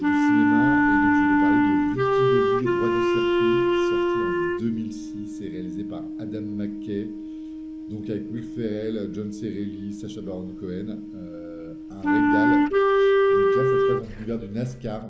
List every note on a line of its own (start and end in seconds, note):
0.00 1.95 D4
1.95 2.61 G4
2.63 4.59 F4
4.59 12.01 D#4
12.02 12.68 D4
12.70 14.02 G4